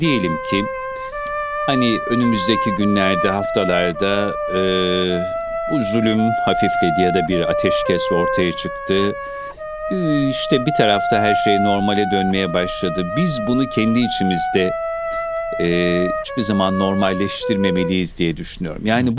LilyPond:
\new Staff \with { instrumentName = "flute" } { \time 4/4 \tempo 4 = 107 c''2 d''2 | c''4 d''4 e''4 d''4~ | d''4 e''2 f''4~ | f''4 d''4 c''4 cis''4~ |
cis''4 dis''2 f''4~ | f''4 fis''4 dis''2~ | dis''4 fis''4 e''2 | dis''4 cis''2 b'4 | }